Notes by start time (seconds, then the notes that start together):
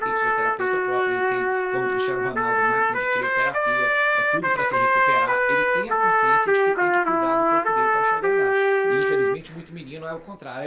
0.00 A4
0.58 F#4
2.35 A4
2.94 B4
3.22 C5
3.53 D5
4.42 C5
4.56 B4
4.71 C5
5.27 B4
5.89 A4
6.46 G4
6.76 F4
7.06 E4
7.65 A4
8.22 G4